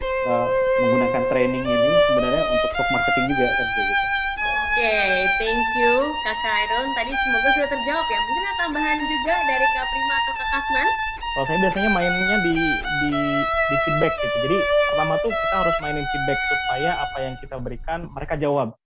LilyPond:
\new Staff \with { instrumentName = "violin" } { \time 4/4 \tempo 4 = 110 c''2. d''4 | dis''4 f''4 g''2 | gis''4 g''4 a''4 ais''4~ | ais''4 g''4 ais''2 |
a''8 ais''8 a''4 ais''4 a''4~ | a''8 ais''8 a''8 g''8 fis''4 g''8 fis''8 | e''2 d''2 | e''4 fis''2. | }